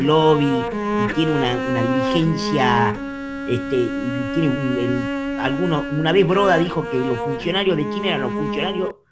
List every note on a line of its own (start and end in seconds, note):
0.00 0.71 A#3
0.71 1.08 G#3
1.11 1.47 A#3
1.47 2.21 C4
2.23 2.95 G#3
2.95 6.28 C#4
6.30 6.66 C4
6.66 7.40 A#3
7.42 8.91 G#3